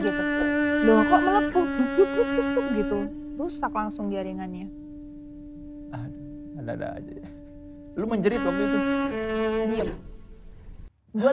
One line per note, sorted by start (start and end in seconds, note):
0.00 1.52 D4
1.53 3.05 C#4
3.05 8.34 D4
8.34 9.10 C#4
9.10 9.86 A3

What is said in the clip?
gitu. Loh kok melepuh, blub blub blub blub blub gitu. Rusak langsung jaringannya. Aduh, ada-ada aja. Lu menjerit waktu itu? Diem. Gue